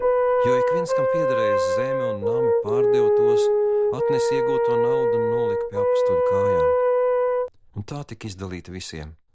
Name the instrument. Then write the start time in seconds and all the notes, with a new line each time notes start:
horn
0.00 B4
0.87 C5
2.22 A#4
2.65 G#4
3.96 A#4
5.73 B4